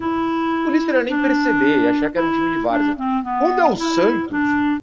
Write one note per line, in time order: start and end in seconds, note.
0.00 1.06 E4
1.07 2.13 D4
2.13 2.67 E4
2.69 2.96 D4
2.96 3.22 C4
3.22 3.76 B3
3.76 4.29 E4
4.29 4.80 D4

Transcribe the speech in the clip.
A polícia não ia nem perceber, ia achar que era um time de várzea. Quando é o Santos,